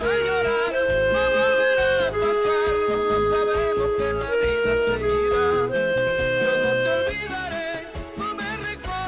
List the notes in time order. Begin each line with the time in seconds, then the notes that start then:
0.00 A#4
0.71 C5
2.11 G#4
4.27 A#4
4.99 G#4
5.69 C5